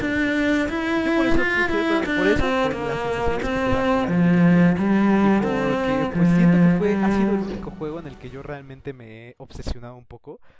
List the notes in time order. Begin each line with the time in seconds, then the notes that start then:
0.00 D4
0.68 E4
1.36 F4
1.69 E4
2.05 D4
2.39 C4
2.71 A#3
3.42 C4
4.08 F3
4.78 G3
5.42 C4
6.14 F3
6.81 G3